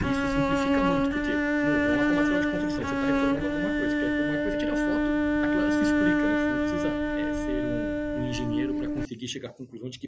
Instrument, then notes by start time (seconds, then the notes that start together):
cello
0.02 C#4
1.11 D4
2.83 C#4
3.40 D4